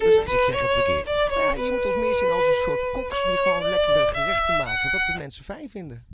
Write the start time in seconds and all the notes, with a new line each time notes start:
0.00 A4
0.27 B4
0.52 C#5
1.06 D5
1.29 C#5
1.57 B4
3.10 C#5
3.61 D5
4.14 E5
4.65 F#5